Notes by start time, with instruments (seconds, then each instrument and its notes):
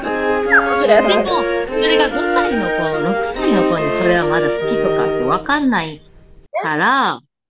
0.00 cello C4, horn D#4, viola G#4, clarinet G#5
0.44 horn C#4, cello C#4, clarinet F5
0.63 horn G#4, viola C#5
0.84 cello G#3, viola C5, clarinet D#5
1.06 horn F#4
1.25 cello A#3, horn F4, viola A#4, clarinet C#5
1.67 cello C4, horn D#4, viola A4, clarinet C5
2.09 cello D4, horn F4, viola A#4, clarinet F5
2.50 cello D#4, horn D#4, clarinet G5
2.92 cello A#3, horn F4, clarinet F5
3.14 horn G4
3.23 horn G#4
3.34 cello C4, viola D#4, horn G4, clarinet D#5
3.75 cello A3, horn F4, viola C5
4.17 cello A#3, viola A#4, clarinet D5
4.59 cello D#3, horn G4, clarinet D#5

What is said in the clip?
もしれない。でも、それが5歳の子、6歳の子にそれはまだ好きとかってわかんない から、